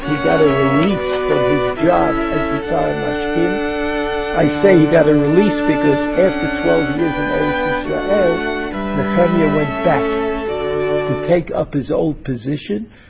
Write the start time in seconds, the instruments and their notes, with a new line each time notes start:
0.00 cello A#3, viola C#4, violin C#5 F#5
0.45 violin E5
0.88 cello B3, viola F#4, violin B4 D5
1.76 cello C#4, viola E4, violin A4 E5
2.61 cello D4, viola D4, violin F#5
4.38 cello D3
5.26 cello D4, violin A5
6.11 cello C#4, violin F#5
6.97 cello B3, violin B4 G5
7.83 cello A3, violin F#4 F#5
8.71 cello G3, violin B4 E5
9.58 cello A3, viola C#4, violin A4
10.47 cello D3, viola F#4, violin D5